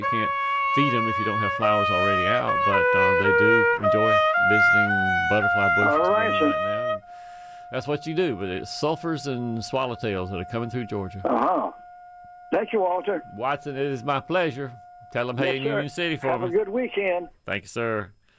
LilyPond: \new Staff \with { instrumentName = "trumpet" } { \time 4/4 \tempo 4 = 111 cis''2. dis''4~ | dis''8 cis''8 b'4 ais'4 dis''4 | f''4 fis''4 f''4 dis''4~ | dis''4 f''2.~ |
f''1~ | f''1~ | f''1~ | f''1 | }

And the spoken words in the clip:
You can't feed them if you don't have flowers already out, but uh, they do enjoy visiting butterfly bushes right, sir. right now, and that's what you do. But it's sulfurs and swallowtails that are coming through Georgia. Uh huh. Thank you, Walter. Watson, it is my pleasure. Tell them hey Yes, in sir. Union City for Have me. a good weekend. Thank you, sir.